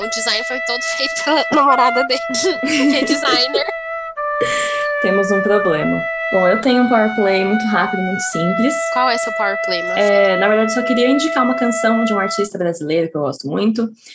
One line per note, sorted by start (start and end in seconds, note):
0.00 1.65 E5
1.66 2.08 F5
2.11 4.16 E5
4.16 5.79 D5
5.79 6.62 E5
6.67 8.32 F#5
8.32 12.49 E5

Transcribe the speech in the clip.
O design foi todo feito pela namorada dele, que é designer. Temos um problema. Bom, eu tenho um power play muito rápido, muito simples. Qual é seu power play, É, na verdade, só queria indicar uma canção de um artista brasileiro que eu gosto muito.